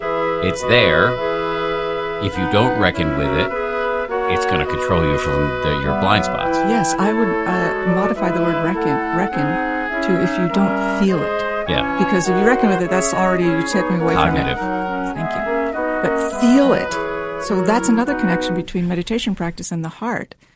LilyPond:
<<
  \new Staff \with { instrumentName = "flute" } { \time 4/4 \tempo 4 = 103 e''4 dis''4 e''2 | fis''4 e''2 fis''4 | dis''2 e''4 g''4 | cis''4. d''8 e''4 fis''4~ |
fis''4 e''2 dis''4 | gis''4 fis''4 e''8 dis''8 cis''4 | fis''2 e''4 dis''4 | e''8 dis''8 cis''2 b'4 | }
  \new Staff \with { instrumentName = "oboe" } { \time 4/4 b'1~ | b'4. ais'8 b'4 cis''4 | b'1 | a'2 b'4 a'4 |
gis'2 ais'4 c''4 | cis''4. c''8 cis''4 gis'4 | cis''8 b'8 ais'4 gis'4 fis'4 | b'2 ais'4 fis'4 | }
  \new Staff \with { instrumentName = "clarinet" } { \time 4/4 gis'4 fis'4 gis'2 | dis'4 e'8 fis'8 gis'4 fis'4~ | fis'2 b4 e'4~ | e'4 fis'4 e'2 |
dis'4 e'8 dis'8 cis'4 gis'4 | cis'4 fis'4 gis'8 fis'8 e'8 dis'8 | cis'4 dis'8 cis'8 b8 cis'8 dis'8 cis'8 | b4 gis'4 fis'8 e'8 dis'4 | }
  \new Staff \with { instrumentName = "bassoon" } { \time 4/4 e4 b4 e2 | b4 cis'4 b4 ais4 | b2 g8 fis8 e4 | a4 gis8 fis8 gis4 a4 |
c'4 cis'4 g4 gis4 | e4 dis4 cis4 cis'8 b8 | ais8 gis8 fis4 gis8 ais8 b8 ais8 | gis8 fis8 e4 fis4 b,4 | }
>>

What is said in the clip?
it's there. If you don't reckon with it, it's going to control you from the, your blind spots. Yes, I would uh, modify the word reckon reckon to if you don't feel it, Yeah, because if you reckon with it, that's already you're tipping away cognitive. from it. Thank you, but feel it. So that's another connection between meditation practice and the heart.